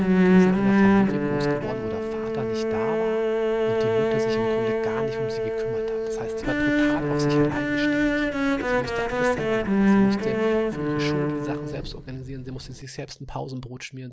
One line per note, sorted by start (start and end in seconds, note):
0.00 0.53 F#3
0.53 1.07 G3
1.08 1.61 D3
1.61 6.43 A3
6.44 6.98 D4
6.98 7.51 D3
7.52 8.33 D4
8.33 8.59 C#4
8.61 8.84 B3
8.84 9.09 A#3
9.09 9.36 B3
9.38 9.65 A3
9.66 10.19 G3
10.20 10.71 A3
10.71 11.79 D3